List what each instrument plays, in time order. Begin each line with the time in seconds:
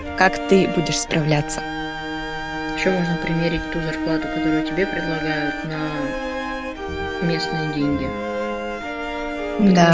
0.00 cello A#3, viola D4, violin A#4 F5
1.08 cello D#3, viola D#4, violin G5
3.65 cello D#4
4.19 violin F5
4.64 cello D4, violin G5
5.71 cello C4, violin C5 G#5
6.75 cello A#3, violin G4 G5
7.77 cello G#3, violin C5 F5
8.80 cello A#3, viola D4, violin A#4
9.37 violin G#4